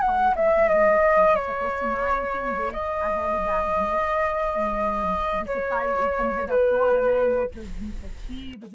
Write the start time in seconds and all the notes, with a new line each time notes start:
0.00 F#5
0.35 E5
0.68 D#5
1.35 C#5
2.72 D#5
5.46 C#5
6.49 B4